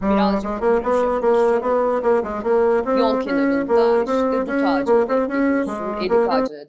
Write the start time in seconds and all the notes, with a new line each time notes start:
0.01 G3
0.43 G#3
0.60 A#3
0.83 B3
1.21 A#3
1.61 B3
2.02 A#3
2.23 G#3
2.43 A#3
2.84 C4
3.24 C#4
3.68 A#3
4.05 C4
4.46 C#4
4.85 A#3
5.07 C4
5.28 C#4
5.66 G#3
6.08 A#3
6.29 C4